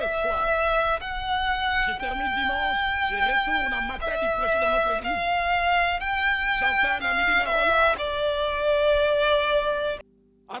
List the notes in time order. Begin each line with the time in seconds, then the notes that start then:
0.00 E5
1.00 F#5
1.99 G5
4.01 E5
5.03 F5
6.00 G5
7.00 F5
7.45 E5
7.98 D5